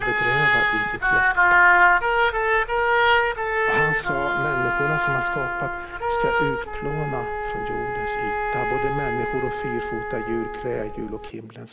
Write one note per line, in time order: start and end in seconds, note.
0.00 0.98 G#4
1.01 1.34 F#4
1.35 2.00 F4
2.00 2.32 A#4
2.32 2.65 A4
2.68 3.34 A#4
3.36 4.02 A4
4.03 6.00 F4
6.00 6.65 A#4
6.65 11.30 G#4